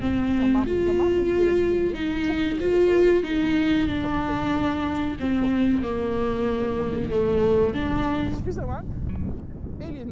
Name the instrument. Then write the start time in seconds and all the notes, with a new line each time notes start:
viola
0.00 C4
0.65 F4
1.94 D#4
2.59 F4
3.23 D#4
3.87 D4
5.19 C4
5.82 A#3
7.10 A3
7.74 D4